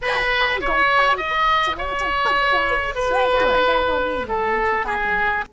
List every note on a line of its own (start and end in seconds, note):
0.01 0.60 B4
0.60 1.17 C#5
1.17 1.76 D#5
1.78 2.94 C#5
2.94 4.26 B4
4.28 4.85 A4
4.85 5.44 G#4